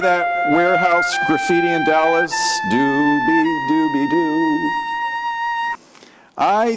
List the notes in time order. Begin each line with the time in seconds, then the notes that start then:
0.00 F5
1.11 G5
2.30 A5
3.44 A#5